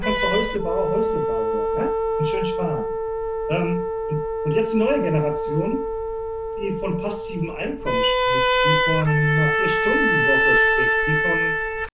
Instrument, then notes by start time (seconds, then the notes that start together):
oboe
0.02 B4
0.58 A4
7.85 B4
9.05 A4